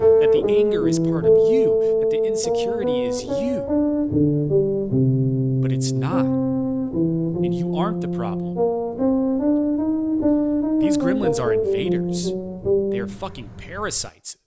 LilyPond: \new Staff \with { instrumentName = "tuba" } { \time 4/4 \tempo 4 = 147 a4 gis4 e4 a4~ | a2 ais4 b4 | cis'4 d'4 d4 g4 | c2. c'4~ |
c'4 e4 f2~ | f4 ais4 c'4 d'4 | dis'4 d'4 dis'8 d'8 c'8 ais8 | a8 g8 f4 fis4 g4 | }